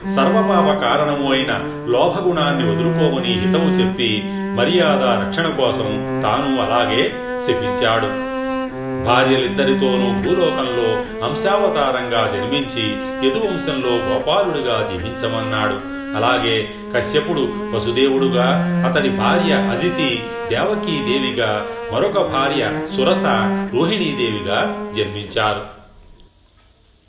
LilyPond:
\new Staff \with { instrumentName = "cello" } { \time 4/4 \tempo 4 = 76 g4 d2 e4 | fis4 g2 c4 | c'4 b4 c'4 c4 | g4 c'8 b8 a4 b4 |
c'4 cis'8 c'8 ais4 c'4 | cis'4 gis2 f4 | g4 c'8 ais8 gis4 ais4 | dis4 g4 gis2 | }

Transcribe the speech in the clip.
సర్వపాప కారణము అయిన లోభగుణాన్ని వదులుకోమని హితవు చెప్పి మర్యాద రక్షణ కోసం తాను అలాగే శపించాడు. భార్యలిద్దరితోనూ భూలోకంలో అంశావతారంగా జన్మించి యదువంశంలో గోపాలుడిగా జీవించమన్నాడు. అలాగే కశ్యపుడు వసుదేవుడుగా అతడి భార్య అదితి దేవిగా మరొక భార్య సురస రోహిణీదేవిగా జన్మించారు.